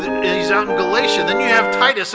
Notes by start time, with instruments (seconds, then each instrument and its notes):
0.00 tuba C4, trombone D#4, horn G#4, trumpet G#5
0.65 tuba A#3, trombone D4, horn A#4, trumpet G5
0.98 tuba G#3
1.27 tuba G3, horn B4, trumpet F5